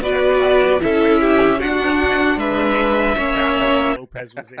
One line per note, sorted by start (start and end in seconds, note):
0.00 0.79 B3
0.00 0.79 F#4
0.00 0.80 B4
0.00 0.81 D5
0.79 1.62 C#4
0.79 1.58 E4
0.79 1.20 A4
0.79 1.61 E5
1.20 1.59 G4
1.59 3.17 D4
1.59 2.36 D4
1.59 2.38 F#4
1.59 2.38 F#5
2.36 3.15 G#3
2.36 3.16 B4
2.36 3.96 E5
3.16 3.96 A#3
3.16 3.96 C#4
3.16 3.95 C#5